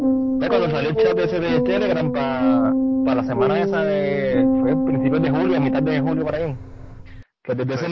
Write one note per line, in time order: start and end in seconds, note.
0.00 0.47 C4
0.47 0.94 A#3
0.94 1.41 A3
1.47 2.39 B3
2.39 3.34 C4
3.34 4.29 G3
4.32 6.23 C4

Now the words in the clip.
Pues cuando salió el chat ese de Telegram para la semana esa de, fue principios de julio, a mitad de julio por ahí, que desde ese Sí.